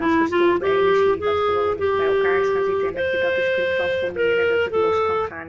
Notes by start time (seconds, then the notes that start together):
0.00 E4
0.29 F4
0.60 G4
1.18 G#4
1.78 G4
2.94 C5
4.15 A#4
4.70 A4